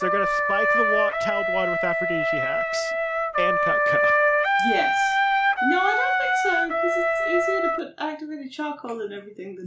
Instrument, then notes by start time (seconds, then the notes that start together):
trumpet
0.00 D5
1.12 E5
3.33 D5
4.43 G5
5.56 F#5
6.69 E5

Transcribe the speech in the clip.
They're going to spike the wa- town water with aphrodisiacs and Cutco. Yes. No, I don't think so, because it's easier to put activated charcoal in everything than